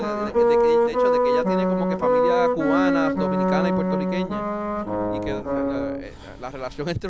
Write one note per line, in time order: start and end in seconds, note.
0.00 0.28 G#3
0.33 0.90 A#3
0.92 1.43 B3
1.43 1.99 F#3
1.99 2.55 B3
2.58 3.14 C#4
3.15 4.28 F#3
4.28 4.85 G#3
4.85 5.42 G#2
5.43 5.99 C#3